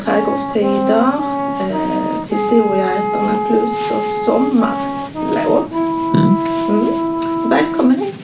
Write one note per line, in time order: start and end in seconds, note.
0.00 0.57 C#4
0.57 1.14 C4
1.14 1.69 C#4
1.69 2.25 D#4
2.29 4.53 G#4
4.53 5.09 C#4
5.11 5.67 D#4
5.67 7.92 E4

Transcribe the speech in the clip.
Trädgårdstider, eh, Historieätarna plus och Sommarlov. Mm. Mm. Välkommen hit.